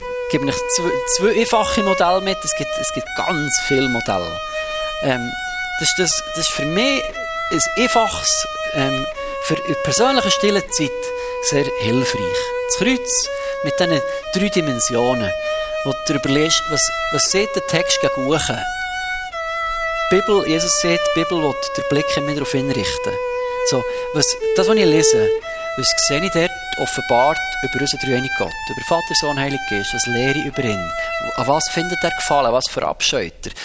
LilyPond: \new Staff \with { instrumentName = "violin" } { \time 4/4 \tempo 4 = 59 b'4. cis''8 dis''4 fis''4 | dis''4 fis''4 dis''4 e''4 | dis''4 cis''4. b'4.~ | b'4 cis''4 dis''2 |
e''4 cis''4 fis''4 e''4 | d''4 cis''4 b'2 | a'4 e''4 fis''4. g''8 | a''4 g''4 e''4 fis''4 | }